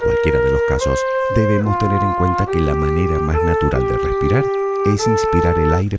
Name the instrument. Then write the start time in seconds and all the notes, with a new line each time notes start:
trombone
0.00 A#4
0.80 C5
1.63 F4
2.47 G4
3.33 A4
3.73 G4
4.98 A4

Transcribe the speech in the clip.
cualquiera de los casos, debemos tener en cuenta que la manera más natural de respirar es inspirar el aire